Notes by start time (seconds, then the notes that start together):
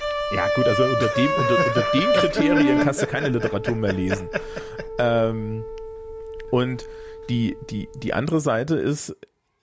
0.00 D5
1.13 C#5
1.72 D5
2.36 D4
2.94 A4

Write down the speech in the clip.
Ja, gut, also unter dem, unter, unter den Kriterien kannst du keine Literatur mehr lesen. Ähm, und die, die, die andere Seite ist,